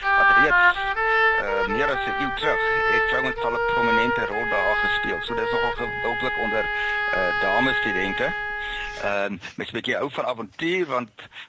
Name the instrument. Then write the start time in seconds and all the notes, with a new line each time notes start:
oboe
0.01 G4
0.48 F4
0.74 G4
0.95 A4
1.46 A#4
1.68 A4
1.92 G4
2.40 A4
3.36 A#4
4.30 G#4
5.27 A#4
5.76 G#4